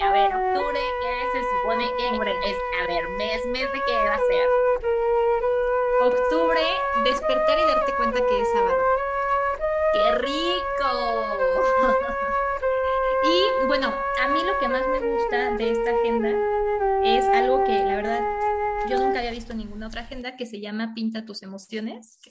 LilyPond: \new Staff \with { instrumentName = "flute" } { \time 4/4 \tempo 4 = 100 g'8 fis'8 b'2.~ | b'2 cis''4 b'4 | ais'4 b'2 cis''4 | dis''4 cis''8 b'8 ais'8 c''8 cis''4 |
dis''4 cis''2 c''4 | cis''4 c''2 cis''4~ | cis''8 c''8 ais'8 gis'8 ais'4 gis'4 | g'2 gis'4. g'8 | }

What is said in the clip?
A ver, octubre, ¿qué se supone que es? A ver, mes, mes de qué va a ser. Octubre, despertar y darte cuenta que es sábado. ¡Qué rico! y bueno, a mí lo que más me gusta de esta agenda es algo que la verdad yo nunca había visto en ninguna otra agenda que se llama Pinta tus emociones, que